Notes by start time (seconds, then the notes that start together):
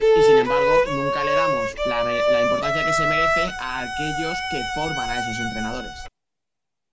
0.00 A4
0.45 B4
0.85 C#5
1.77 D5
2.62 E5
3.47 F#5